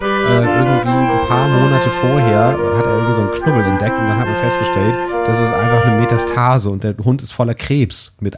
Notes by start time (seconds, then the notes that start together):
0.00 G3 G4 B4 D5
0.22 E5
0.40 D4 F4 A4 F5
0.64 B4
0.84 C4 E4 C5 G5
1.07 A#3
1.26 A3 F4 A5
1.49 G3
1.73 F3
2.13 A3 F5
2.52 A#3 A#4 D5
3.40 B3 G4 G5
3.59 D4
3.83 C4 E4 C5
4.23 F3 F4 A5
5.07 A#3 D5 F5
5.55 A#4
5.96 F4
6.15 G5
6.28 G#5